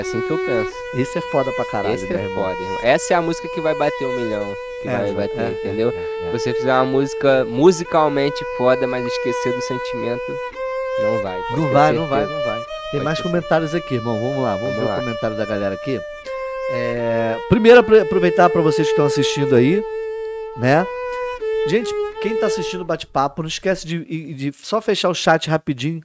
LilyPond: \new Staff \with { instrumentName = "violin" } { \time 4/4 \tempo 4 = 84 fis'4 b'2 ais'4 | b'2. a'4~ | a'2. b'4~ | b'2~ b'8. c''4 ais'16~ |
ais'16 c''8 d''4 dis''4 d''4~ d''16~ | d''2~ d''8. c''4 ais'16~ | ais'8. a'2.~ a'16~ | a'4 b'4 a'8 gis'8 a'4 | }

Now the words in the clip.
assim que eu penso. Esse é foda pra caralho, Esse né, é irmão? foda, irmão. Essa é a música que vai bater um milhão. Que É, vai é, bater, é, entendeu? é, é. Você fizer uma música musicalmente foda, mas esquecer do sentimento, não vai. Não vai, não vai, certeza. não vai. Tem mais comentários aqui, irmão. Vamos lá, vamos, Vamos ver lá. o comentário da galera aqui. É, Primeiro, apro- aproveitar para vocês que estão assistindo aí, né? Gente, quem tá assistindo o bate-papo, não esquece de, de- só fechar o chat rapidinho,